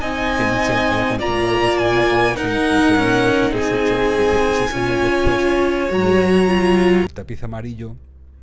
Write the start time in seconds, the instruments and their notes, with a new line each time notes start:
0.00 cello C4, viola D#4, violin D#5 G#5
1.18 cello A#3, viola F4, violin D5 A#5
1.77 violin G#5
2.34 viola D#4, cello D#4, violin A#4 F#5
2.96 cello C#4
3.51 cello C4, violin G#4 G#5
4.71 cello C#4, viola F4, violin C#5
5.88 cello F#3, viola F#4, violin A#5
6.47 viola F4